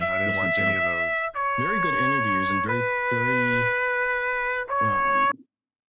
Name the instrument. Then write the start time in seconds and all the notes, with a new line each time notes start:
trumpet
0.00 E5
1.34 C#5
2.67 B4
4.68 C#5